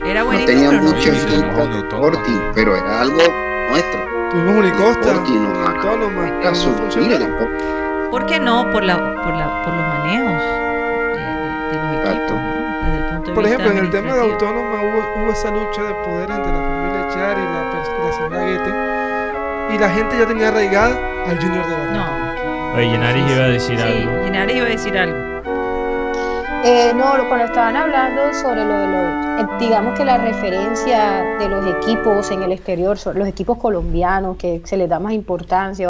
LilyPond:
<<
  \new Staff \with { instrumentName = "trumpet" } { \time 4/4 \tempo 4 = 59 ais'2 c''8 cis''8 dis''4 | cis''4 c''4 ais'2 | dis''4 f''2 g''4~ | g''4 dis''2. |
f''4 g''4 gis''4 e''4 | fis''4 gis''4 fis''4 e''4~ | e''4 fis''4 g''8 fis''8 e''4 | fis''4 e''2 d''4 | }
  \new Staff \with { instrumentName = "trumpet" } { \time 4/4 g'2 gis'8 ais'8 c''4 | ais'4 gis'2 g'4 | ais'4 c''4 ais'2~ | ais'4 c''2. |
cis''2 dis''4 cis''4 | b'2~ b'8 a'8 g'4~ | g'4 fis'4 b'4. a'8~ | a'4 b'4 a'2 | }
  \new Staff \with { instrumentName = "saxophone" } { \time 4/4 dis'2~ dis'8 cis'8 fis'4 | f'4 dis'4 f'4 dis'4~ | dis'2 d'4 dis'4~ | dis'2 gis'2~ |
gis'4 ais'4 gis'2 | fis'4 e'4 dis'4 b4~ | b4 cis'4 d'4 e'4 | d'4. cis'16 b16 cis'4 fis'4 | }
  \new Staff \with { instrumentName = "bassoon" } { \time 4/4 dis2 gis2 | ais4 c'4 d'4 dis'4 | g4 gis4 ais4 dis4~ | dis4 gis2. |
cis'4 c'8 ais8 c'4 cis'4 | dis'4 e'4 b4 e4~ | e4 ais4 b4 cis'4 | d'4 g4 a4 d4 | }
>>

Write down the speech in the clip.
Era no buenísimo, tenía pero no funcionó. de Autónoma Sporting, pero era algo nuestro. Tuvimos Unicosta, una autónoma, pero no. Sporting. ¿Por qué no? Por, la, por, la, por los manejos de, de- de los Exacto. equipos, ¿no? Desde el punto de Por vista ejemplo, en el tema de autónoma hubo, hubo esa lucha de poder entre la familia Char y la, y la señora Guete. Y la gente ya tenía arraigada al Junior de Barranquilla. No, es que... Oye, Yenaris iba a decir sí, algo. Yenaris iba a decir algo. Eh, no, lo- cuando estaban hablando sobre lo de lo, eh, digamos que la referencia de los equipos en el exterior, los equipos colombianos, que se les da más importancia